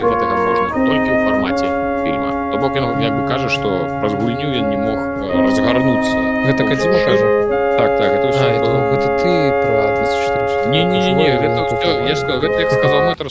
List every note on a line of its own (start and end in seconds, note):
0.00 0.73 A#3
0.00 0.69 F4
0.00 0.71 A#4
0.00 0.73 C#5
0.69 1.47 C4
0.69 1.42 D#4
0.69 6.75 G#4
0.69 1.46 D#5
1.46 2.93 C#4
1.46 5.31 C#4
1.46 5.28 F5
2.94 4.57 C#3
4.57 5.30 C#4
5.28 6.76 C4
5.28 6.77 D#4
5.28 7.48 D#5
6.76 7.49 G#3
6.76 12.80 G#4
6.76 7.46 C5
7.46 12.42 C#4
7.46 12.40 C#5
7.46 12.41 F5
12.41 13.14 G#3
12.41 13.14 C5
12.41 13.14 D#5
12.82 13.14 F#4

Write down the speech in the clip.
гэтага можна толькі ў фармаце фільма. То бок як бы кажа што праз гульню ён не мог разгарнуцца. Гэта кадзіма кажа так так это а, было... думал, гэта ты про 24 не, не, не, не, гэта ўсё, я сказал, гэта, як сказал мэтр